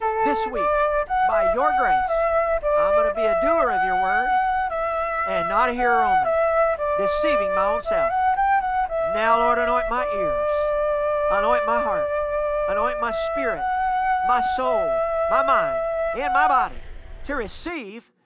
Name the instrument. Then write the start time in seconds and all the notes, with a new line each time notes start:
flute
0.00 A4
0.53 D5
1.07 F#5
1.30 E5
1.57 F#5
2.08 E5
2.62 D5
3.14 E5
3.65 F#5
4.69 E5
5.75 F#5
6.24 E5
6.77 D5
7.85 E5
8.09 F#5
8.36 G5
8.60 F#5
8.88 E5
9.96 D5
13.05 E5
13.55 F#5
14.62 E5
16.17 F#5